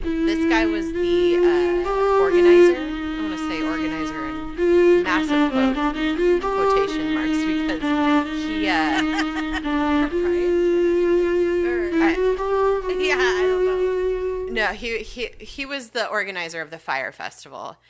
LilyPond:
\new Staff \with { instrumentName = "viola" } { \time 4/4 \tempo 4 = 131 e'2 f'2 | g'4 f'4 dis'2~ | dis'2 f'4 dis'8 d'8 | c'8 d'8 dis'8 f'8 g'4 dis'4~ |
dis'4 d'4 dis'2~ | dis'4 d'4 f'2~ | f'2 e'8 fis'8 g'4 | fis'1 | }